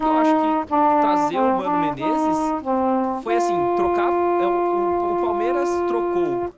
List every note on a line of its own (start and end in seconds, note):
0.00 0.65 D#4
0.68 1.31 D4
1.31 1.62 C4
1.62 1.94 D4
1.97 2.61 D#4
2.61 3.23 C4
3.23 6.49 F4